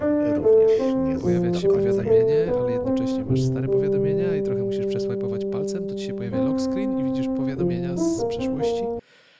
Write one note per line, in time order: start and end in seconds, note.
0.00 0.41 D4
0.42 0.79 A3
0.79 1.19 C4
1.24 1.62 F3
1.62 2.02 G3
2.05 2.46 A3
2.47 2.84 B3
2.84 3.25 C4
3.28 3.66 C3
3.66 6.31 G3
6.32 7.54 C4
7.58 7.96 F3
7.96 8.17 E4
8.18 8.38 A#3
8.38 8.59 C4
8.59 8.99 A#3